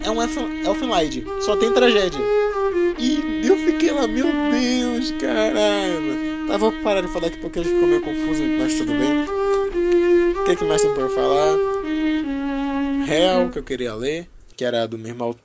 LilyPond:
\new Staff \with { instrumentName = "viola" } { \time 4/4 \tempo 4 = 142 dis'2. g'4~ | g'4 gis'4 g'8 f'8 dis'4~ | dis'2 d'4 dis'4~ | dis'1~ |
dis'2 f'4 dis'4~ | dis'4 d'4 g'4 f'4~ | f'8 g'8 gis'4 g'2 | dis'4 cis'2 dis'8 b8 | }